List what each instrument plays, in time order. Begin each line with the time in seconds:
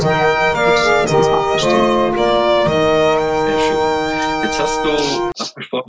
0.00 double bass D#3, saxophone A#4 D#5, violin G5
0.54 double bass A#3, saxophone D5, violin F5
0.81 saxophone G#4
1.05 double bass D#3, saxophone G4 A#4, violin D#5
1.59 double bass A3, saxophone F4 C5
2.15 double bass A#3, saxophone A#4, violin D5
2.66 double bass D#3, saxophone D#4, violin D#5
3.17 violin G5
5.08 saxophone F4